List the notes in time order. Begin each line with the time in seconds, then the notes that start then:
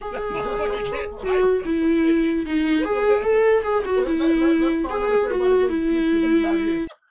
0.01 G#4
1.23 F#4
1.64 E4
2.46 D#4
2.84 G#4
3.23 A4
3.63 G#4
3.85 F#4
4.06 E4
4.89 G#4
5.30 F#4
5.69 E4